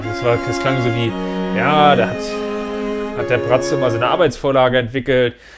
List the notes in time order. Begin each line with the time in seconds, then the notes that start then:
0.00 C#4 F4 F5
1.07 F#3 A#4 D#5
2.09 G#3 C4 G#4
3.17 C#3 F4 C#5